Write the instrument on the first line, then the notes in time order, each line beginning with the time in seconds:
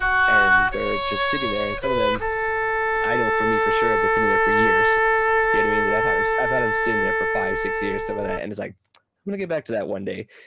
oboe
0.00 F#4
0.71 C#5
1.81 B4
2.20 A4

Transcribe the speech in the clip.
and they're just sitting there, and some of them, I know for me for sure, have been sitting there for years you know what I mean? That I've had him, I've had him sitting there for five, six years, stuff like that, and it's like I'm gonna get back to that one day,